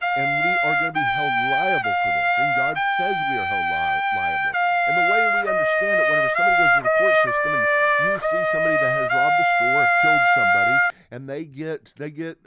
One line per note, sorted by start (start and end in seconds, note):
0.01 0.92 F5
0.94 1.83 G5
1.83 2.74 F5
2.75 4.53 G5
4.53 5.44 F5
5.45 6.34 D#5
6.34 6.80 F5
6.83 7.26 D#5
7.26 8.17 D5
8.21 9.09 D#5
9.09 10.90 F5